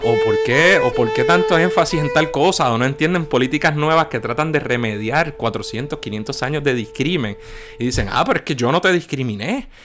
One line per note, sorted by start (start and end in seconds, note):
0.01 0.48 A4
0.50 0.92 B4
0.92 1.87 A4
1.89 2.36 B4
2.36 8.03 A4